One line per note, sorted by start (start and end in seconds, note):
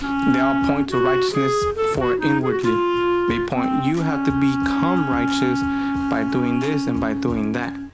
0.01 0.89 C#4
0.89 1.31 F#4
1.31 1.75 G#4
1.75 1.97 A4
1.98 2.18 F#4
2.18 2.40 D#4
2.41 2.51 G#4
2.51 2.62 F#4
2.62 3.50 F4
3.51 3.94 C4
3.95 7.90 C#4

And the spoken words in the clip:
They all point to righteousness for inwardly. They point. You have to become righteous by doing this and by doing that.